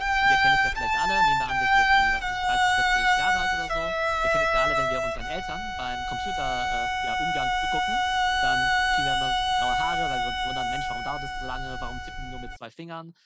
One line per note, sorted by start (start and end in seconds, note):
0.00 0.74 G5
0.75 1.48 A5
1.48 2.21 G5
2.21 3.69 F#5
3.69 5.17 E5
5.20 12.57 F#5